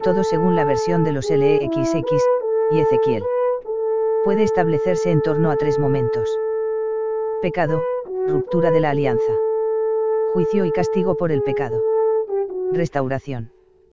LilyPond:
\new Staff \with { instrumentName = "horn" } { \time 4/4 \tempo 4 = 149 a'2. gis'4 | e'4 b'4 a'2 | b'4 a'2.~ | a'1~ |
a'2. b'4 | fis'4 b'4 a'2~ | a'1 | gis'4 a'4. g'8 fis'4 | }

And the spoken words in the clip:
todo según la versión de los LEXX, y Ezequiel. Puede establecerse en torno a tres momentos. Pecado, ruptura de la alianza. Juicio y castigo por el pecado. Restauración.